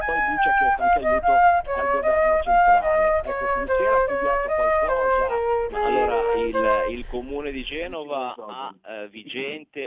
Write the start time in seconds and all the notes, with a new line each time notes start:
0.00 G#5
0.37 G5
0.79 F5
1.01 D#5
1.22 F5
1.66 C#5
2.02 D#5
2.45 F5
2.81 D#5
3.26 C#5
3.67 C5
4.07 C#5
4.48 D#5
4.88 C5
5.28 A#4
5.72 G#4
6.09 A#4
6.53 C5